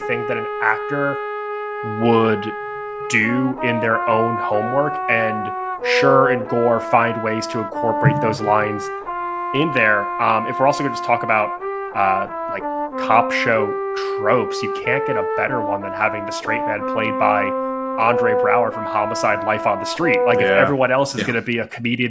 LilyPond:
\new Staff \with { instrumentName = "trombone" } { \time 4/4 \tempo 4 = 93 gis'1~ | gis'4 cis'8 dis'8 f'4 fis'4~ | fis'4 b4 e'2 | d'4 g'4 f'2~ |
f'2 g'8 f'8 e'8 d'8 | c'4 g'2 a'4 | d'8 e'4 d'8 c'2 | b4 e'2 b4 | }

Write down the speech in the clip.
thing that an actor would do in their own homework and Schur and Goor find ways to incorporate those lines in there. Um, if we're also going to just talk about uh, like cop show tropes you can't get a better one than having the straight man played by Andre Braugher from Homicide Life on the Street. Like if everyone else is yeah. going to be a comedian